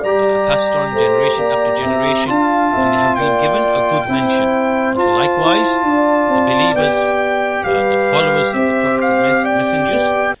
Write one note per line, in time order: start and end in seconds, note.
0.00 0.93 G3
0.00 2.26 G4
0.00 0.90 D5
0.00 2.28 A#5
0.92 1.37 A3
0.92 1.37 C5
1.37 1.82 A#3
1.37 1.81 D5
1.81 2.28 C4
1.81 2.26 E5
2.26 2.73 D4
2.26 4.05 F4
2.26 2.72 F5
2.26 3.15 A5
2.72 3.17 C4
2.72 3.17 E5
3.15 4.07 A#3
3.15 4.08 D5
3.15 4.94 G5
4.08 4.97 C4
4.08 4.96 E4
4.08 5.86 C5
4.96 6.75 F4
4.96 5.41 F4
4.96 6.75 A5
5.41 5.82 E4
5.82 6.27 D4
5.82 7.64 D5
6.28 6.73 C4
6.74 7.63 B3
6.74 10.35 G4
6.74 7.63 G5
7.63 8.53 G3
7.63 8.54 B4
7.63 8.53 F5
8.53 9.87 C4
8.53 9.43 C5
8.53 8.98 E5
9.01 9.45 F5
9.43 10.32 D5
9.43 10.34 G5
9.91 10.35 B3